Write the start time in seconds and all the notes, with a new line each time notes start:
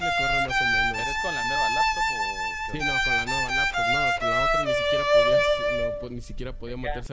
0.00 F5
0.49 G5
0.93 A5
2.79 G5
3.26 A5
3.48 G5
3.73 F5
4.20 E5
4.65 D5